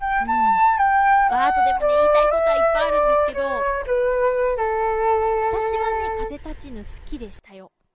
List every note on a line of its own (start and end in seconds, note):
0.00 0.25 G5
0.27 0.77 A5
0.77 1.28 G5
1.28 1.79 F#5
1.80 2.31 D5
2.31 2.79 E5
2.79 3.30 D5
3.33 3.84 C#5
3.86 4.57 B4
4.57 6.35 A4